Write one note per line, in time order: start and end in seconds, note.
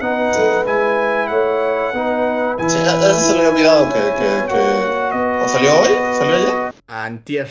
0.00 0.32 B3
0.00 0.65 D#4
0.00 0.64 F#5
0.07 1.29 B4
0.36 0.65 A3
0.65 1.29 G#3
0.65 1.94 E4
0.65 1.27 G#5
1.27 1.93 A3
1.27 1.93 C#5
1.27 2.55 F#5
1.93 2.56 B3
1.93 2.58 D#4
1.93 3.85 B4
2.57 3.21 E3
2.57 4.49 E4
2.57 4.47 G#5
3.21 3.53 E4
3.53 3.85 D#4
3.85 4.17 C#4
3.85 5.13 C#5
4.17 4.49 B3
4.47 5.13 A#3
4.47 6.71 F#4
4.47 5.11 F#5
5.11 6.71 B3
5.11 6.71 B4
5.11 6.70 D#5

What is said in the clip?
Este, Sí, eso se me había olvidado que, que, que... ¿O salió hoy? ¿Salió ayer? Antier.